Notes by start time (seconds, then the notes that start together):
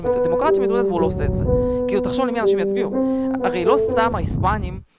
0.04 B3
0.46 G3
0.97 F#3
1.45 B3
2.41 G3
2.92 C4
3.39 B3
3.63 A3
3.88 B3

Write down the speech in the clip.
דמוקרטי שמתמודד והוא לא עושה את זה. כאילו, תחשוב למי אנשים יצביעו. הרי לא סתם ההיספנים